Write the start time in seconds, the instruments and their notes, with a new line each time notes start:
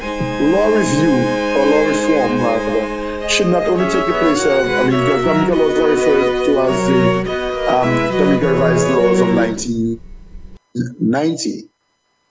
0.00 cello G#3, viola D#4, violin C5 G#5
3.20 viola G#4, violin D#5
3.75 cello C#4, violin C#5 E5
4.09 cello B3
4.34 cello A#3, viola F#4, violin F#5
4.64 cello G#3, violin B4
4.89 cello A#3, violin C#5 E5
5.22 cello F#3, violin A#4
5.52 cello B3, violin B4 D#5
6.66 cello F#3, violin A#4 C#5
7.25 cello B3, violin B4 D#5
7.53 cello A#3
7.81 cello G#3, viola E4, violin E5
8.09 cello F#3, viola F#4, violin D#5
8.39 cello E3, viola G#4, violin C#5
8.96 cello F#3, viola F#4, violin A#4
9.28 viola E4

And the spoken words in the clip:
law review or law reform rather should not only take the place of I mean because Dominica laws are referred to as the um, Dominica revised laws of 1990.